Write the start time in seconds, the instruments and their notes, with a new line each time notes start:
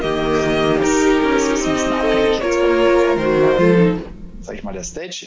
0.00 cello D#3, viola A#3, violin G4 D#5
0.80 viola D#4, cello D#4, violin A#4
1.22 cello C#4
1.60 cello C4, violin D#5
2.01 violin A4
2.40 cello A#3, viola F4, violin A#4 C#5
3.16 cello D#3, viola F#4, violin C5
3.56 cello F3, viola F4, violin A4
3.78 viola D#4